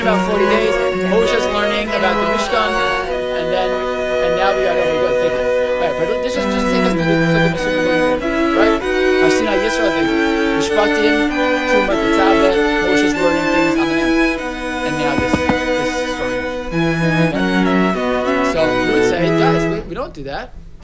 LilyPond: <<
  \new Staff \with { instrumentName = "violin" } { \time 4/4 \tempo 4 = 97 cis''2 dis''4 e''4 | fis''4 dis''2.~ | dis''2~ dis''16 e''4 g''8.~ | g''16 fis''4 e''4 fis''4 g''8.~ |
g''4~ g''16 fis''4 g''4 e''8.~ | e''16 fis''4 a''4 gis''4 fis''8.~ | fis''2. gis''4 | fis''8 e''8 dis''8 e''8 fis''4 e''4 | }
  \new Staff \with { instrumentName = "violin" } { \time 4/4 ais'8 b'8 cis''2 b'4 | cis''4 b'2.~ | b'1~ | b'4.~ b'16 a'8 b'4.~ b'16~ |
b'16 a'2 b'4 a'8.~ | a'4~ a'16 c''4 b'4.~ b'16~ | b'1 | ais'4 fis'4 b'8 a'8 gis'4 | }
  \new Staff \with { instrumentName = "viola" } { \time 4/4 fis'2. gis'4 | fis'1~ | fis'2~ fis'16 b4 e'8.~ | e'16 dis'4 e'4 fis'4 e'8.~ |
e'4~ e'16 d'2 e'8.~ | e'16 d'4 fis'16 e'4.~ e'16 dis'8.~ | dis'2. e'8 dis'8 | cis'4 b8 cis'8 dis'4 e'4 | }
  \new Staff \with { instrumentName = "cello" } { \time 4/4 fis8 gis8 ais8 fis8 b8 ais8 gis4 | ais4 b2.~ | b2~ b16 g8 fis8 e8.~ | e16 b4 cis'4 dis'4 e'8.~ |
e'16 cis'4 d'4 b4 cis'8.~ | cis'16 d'2 e'4 b8.~ | b2. e4 | fis4 b4 b,4 e4 | }
>>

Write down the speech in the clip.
about forty days. Lord Moshe's learning about the Mishkan, all the uh, and then and now we are no, we're good. Thank Yes, you. no. Right, but this just just take us through the psukim. I'm assuming we're going in order, right? Har Sinai Yisrael. Thank you. Mishpatim, Truma, Tetzaveh. Moshe's learning things on the mountain, and now this this story happens. Okay, so you would say, guys, we, we don't do that,